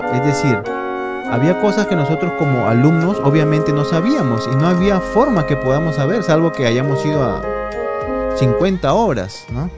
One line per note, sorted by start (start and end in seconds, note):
0.00 0.62 B3
0.00 0.63 D4
0.00 0.62 G#4
0.00 0.62 F5
0.62 1.23 A#3
0.62 1.25 C#4
0.62 1.24 F#4
0.62 1.86 F#5
1.23 1.85 C4
1.23 2.16 D#4
1.23 6.78 G#4
1.86 2.50 C#4
1.86 3.09 F5
2.16 3.08 C#4
2.50 3.11 C#3
3.08 6.83 G#3
3.08 6.79 C4
3.08 8.66 D#5
6.78 7.43 G3
6.78 7.42 D#4
6.78 7.40 A#4
7.40 7.74 G#3
7.40 8.65 G#4
7.40 7.71 C5
7.74 8.05 A#3
7.74 8.05 C#5
8.05 8.37 C4
8.05 8.66 C5
8.38 8.66 G#3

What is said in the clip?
Es decir, había cosas que nosotros como alumnos obviamente no sabíamos y no había forma que podamos saber, salvo que hayamos ido a 50 obras, ¿no?